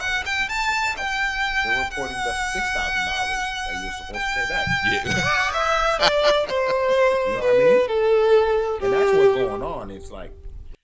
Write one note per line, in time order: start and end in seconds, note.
0.00 0.23 F#5
0.25 0.48 G5
0.48 0.95 A5
0.96 1.90 G5
1.90 4.13 F#5
4.13 5.04 G5
5.04 5.51 F#5
5.53 5.99 E5
5.99 6.46 D5
6.48 7.40 C5
7.40 7.87 B4
7.87 8.79 A4
8.79 9.73 G4